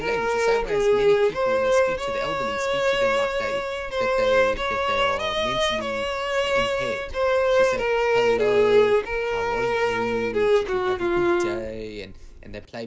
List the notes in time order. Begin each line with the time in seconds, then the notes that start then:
0.00 A#4
0.67 G#4
1.34 C5
1.97 C#5
3.91 C5
4.56 C#5
5.19 D#5
5.80 C#5
7.13 C5
7.77 A#4
8.38 G#4
9.05 A#4
10.33 G#4
10.67 F#4
10.99 F4